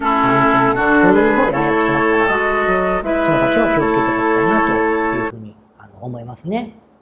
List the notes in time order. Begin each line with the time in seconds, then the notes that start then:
0.00 A3 C#4 E4 A4
0.74 D3 D4 F#4
1.13 G#4 B4
1.51 A3 E4 A4 C#5
2.27 G#3 F#4 D#5
2.66 F#3
3.02 G#3 E4 B4 E5
3.79 A3 A4 C#5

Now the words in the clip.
案件がすごい暗躍してますから、そのだけは気をつけていただきたいなというふうにあの思いますね。